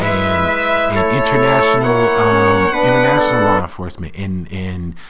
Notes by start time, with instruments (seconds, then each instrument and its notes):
0.00 bassoon G#3, trombone E4, trumpet B4, violin E5
0.94 bassoon A3, trumpet A4, violin C#5
1.80 bassoon A#3, trumpet C#5, violin F#5
2.30 trombone C#4
2.72 bassoon B3, trombone D4, trumpet B4
3.19 trumpet A4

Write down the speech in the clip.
and and international um, Mm-hmm. international law enforcement and and